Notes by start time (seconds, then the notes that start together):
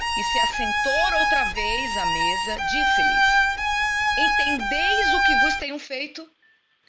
0.00 A#5
0.52 G#5
1.54 A#5
2.57 G5
3.57 G#5
4.59 G5